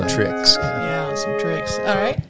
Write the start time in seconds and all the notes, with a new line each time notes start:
0.00 C4 G#4 D#5 G#5
0.28 F#5
0.51 C#4 F5
0.81 C#5
1.06 G#3 D#5
1.60 C5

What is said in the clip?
but- tricks, yeah. Yeah, some tricks. All right,